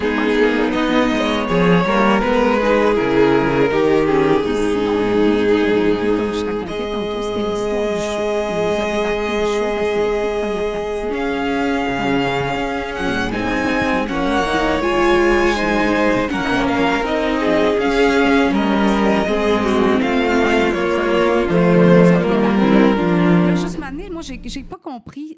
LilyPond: <<
  \new Staff \with { instrumentName = "violin" } { \time 4/4 \tempo 4 = 81 gis'4 dis''4 cis''4 b'4 | ais'4. gis'2~ gis'8~ | gis'4 dis''2.~ | dis''2. f''4~ |
f''4. fis''8 gis''4 fis''4 | gis''2 fis''8 f''8 dis''4 | f''4 dis''2 f''4 | cis''4 c''4 ais'2 | }
  \new Staff \with { instrumentName = "violin" } { \time 4/4 dis'2 gis'8 ais'4 gis'8~ | gis'4 g'4 dis'2~ | dis'4 gis'2.~ | gis'1~ |
gis'2. cis''4~ | cis''4 c''4 ais'4. gis'8~ | gis'4 ais'4 gis'8 fis'8 f'4~ | f'2~ f'8 e'8 f'4 | }
  \new Staff \with { instrumentName = "viola" } { \time 4/4 b2~ b8 ais8 b8 dis'8 | e'4 dis'8 cis'8 c'2~ | c'1~ | c'2. cis'4~ |
cis'2 dis'4 cis'8 dis'8 | f'4 dis'4 cis'4 dis'4 | cis'2 c'2 | ais4 a4 ais8 c'8 d'4 | }
  \new Staff \with { instrumentName = "cello" } { \time 4/4 gis8 ais8 b8 gis8 f8 g8 gis4 | cis4 dis4 gis,2~ | gis,4 gis2.~ | gis2. cis'4 |
cis4 cis'4 c'4 ais4 | gis2 ais4 c'4 | cis'4 g4 gis4 a4 | ais4 f4 g4 f4 | }
>>